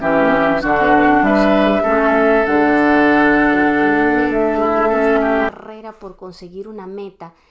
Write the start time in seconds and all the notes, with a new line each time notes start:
0.00 E3 C#4 G4 E5
0.61 D3 D4 F#4 F#5
1.21 G3 B4 E5
1.82 A3 C#4 A4
2.46 D3 D4 F#5
4.29 A3 E5
4.59 E4
4.88 C#4 A4
5.21 G4